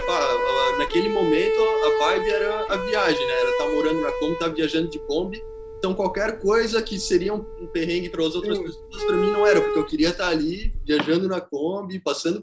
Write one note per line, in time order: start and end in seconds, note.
0.00 0.90 B4
0.90 2.69 A4
2.71 4.50 B4
4.51 8.98 A4
8.98 9.87 G#4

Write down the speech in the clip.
Pá, naquele momento, a vibe era a viagem, né? Era estar tá morando na Kombi, estar tá viajando de Kombi. Então, qualquer coisa que seria um perrengue para as outras Sim. pessoas, para mim não era, porque eu queria estar tá ali, viajando na Kombi, passando